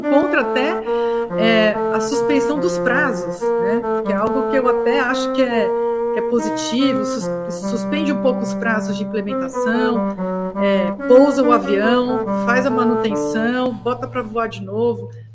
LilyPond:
\new Staff \with { instrumentName = "bassoon" } { \time 4/4 \tempo 4 = 142 d'4 a4 ais4 f4 | a4 ais4 f2 | ais4 a8 g8 a4 ais4 | c'4 ais2 dis'4 |
c'4 f4 g2~ | g2 c'8 b8 a8 g8 | fis4 g4 cis'4 d'8 cis'8 | b8 a8 g4 a4 d4 | }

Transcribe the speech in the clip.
contra até é, a suspensão dos prazos, né? que é algo que eu até acho que é que é positivo, suspende um pouco os prazos de implementação, é, pousa o avião, faz a manutenção, bota para voar de novo.